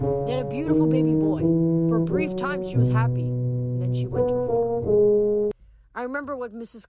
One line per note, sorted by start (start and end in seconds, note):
0.00 0.65 C#3
0.65 1.34 D#3
1.39 2.08 E3
2.10 2.74 F#3
2.74 4.12 B2
4.14 4.48 B3
4.48 4.82 A#3
4.85 5.51 G#3